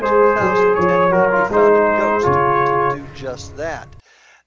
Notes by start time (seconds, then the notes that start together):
0.00 G#3 G#4 C5
0.38 F#3 G#4
0.75 F3 C#5
1.10 F#3 F#4 A#4
1.31 F4
1.49 G#3 D#4 G#4 C5
2.22 C#3 F4 C#5